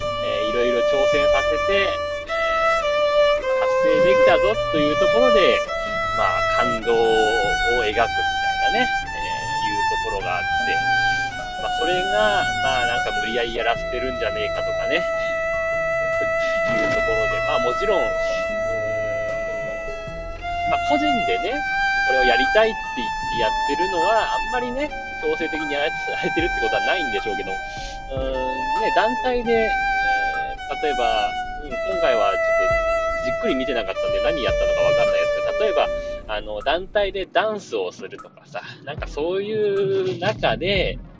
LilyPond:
\new Staff \with { instrumentName = "violin" } { \time 4/4 \tempo 4 = 53 d''2 e''8 d''8 c''4 | d''4 e''4 fis''4 g''4 | a''4 g''4 fis''2 | e''1~ |
e''2 f''4 g''4 | a''2 g''2~ | g''4 a''4 g''4 fis''4 | e''2 d''2 | }